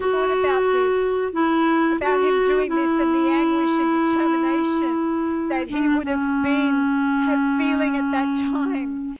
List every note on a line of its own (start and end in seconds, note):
0.00 1.32 F#4
1.32 1.99 E4
2.01 2.67 F#4
2.67 5.67 E4
5.68 6.01 D4
6.01 9.16 C#4